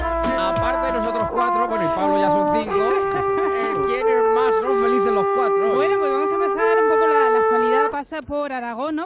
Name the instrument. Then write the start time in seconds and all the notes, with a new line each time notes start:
trombone
0.00 E4
1.36 F4
1.68 E4
1.99 D4
2.69 G4
4.00 A4
4.64 G4
6.58 A4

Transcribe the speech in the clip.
Aparte de nosotros cuatro, bueno, y Pablo ya son cinco, eh, ¿quiénes más son felices los cuatro? hoy? Bueno, pues vamos a empezar un poco la, la actualidad. Pasa por Aragón, ¿no?